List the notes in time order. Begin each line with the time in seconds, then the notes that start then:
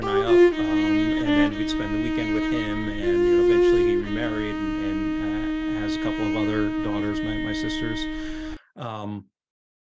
0.01 G4
0.26 F4
0.52 D#4
1.25 D4
1.51 D#4
3.02 F4
4.05 D#4